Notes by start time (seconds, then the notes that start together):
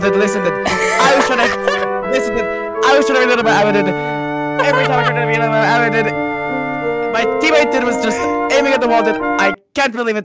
0.00 G3 G4 B4 D5
0.68 F#3 A4
1.01 B4
1.35 G3 G4
1.70 F#4
2.01 G#3 E4 E5
2.73 A3 A4 C#5
3.40 D3 D4 F#5
4.73 F5
6.13 D4
6.48 C4
6.80 A#3 A#4
7.15 A3 C4
7.49 A#3 D4
7.84 C4 D#4
8.17 D4 F4
8.52 A#3 D4
8.84 D#4 G5
9.18 D4 F4 F5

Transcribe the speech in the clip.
Did listen, did I was trying to listen, did I was trying to read about Abbott. Every time I tried to read about Abbott, my teammate did was just aiming at the wall. Did I can't believe it?